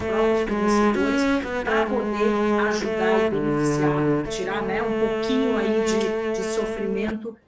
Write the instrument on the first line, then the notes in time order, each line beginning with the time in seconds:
cello
0.00 A3
0.49 G#3
0.94 C#4
1.43 B3
1.66 A3
1.86 G#3
2.84 A3
3.31 D3
4.24 A3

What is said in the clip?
próprios fornecedores para poder ajudar e beneficiar, tirar, né, um pouquinho aí de, de sofrimento